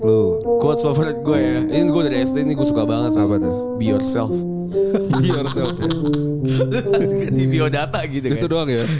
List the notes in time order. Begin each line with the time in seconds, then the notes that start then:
0.00 A3
0.44 A#3
1.25 D#4
1.70 D4
2.13 C4
2.57 D4
3.00 D#4
3.41 B3
3.85 C4
4.27 F3
4.72 G3
5.09 C3
5.55 F3
5.80 E3
5.99 D3
6.40 C3
6.84 G3
7.30 C3